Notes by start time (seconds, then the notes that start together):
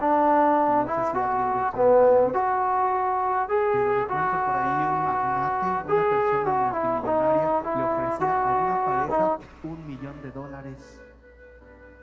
0.00 D4
0.86 E4
1.14 F#4
1.76 B3
2.33 F#4
3.48 G#4
4.08 F#4
5.88 G#4
6.45 F#4
6.72 E4
7.06 D#4
7.63 E4
8.20 F#4
9.10 D#4